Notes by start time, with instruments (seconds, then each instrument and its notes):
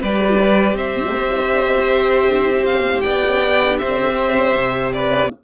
0.00 cello G3, viola G4, violin B4 D5
0.72 cello C4, violin C5 E5
2.65 violin F5
3.00 cello B3, violin D5 G5
3.78 cello C4, violin C5 E5
4.55 cello C3
4.93 violin B4 D5